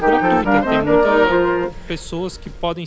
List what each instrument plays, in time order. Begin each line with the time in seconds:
0.00 bassoon D#3, clarinet D#4, oboe G4, flute G5
0.21 bassoon F3, oboe A4
0.43 bassoon G3, clarinet D4, oboe A#4, flute F5
0.61 bassoon A3, clarinet C4, oboe C5, flute D#5
0.81 bassoon A#3, clarinet D4, oboe A#4, flute D5
1.07 clarinet D#4
1.26 bassoon F3, clarinet F4, flute C5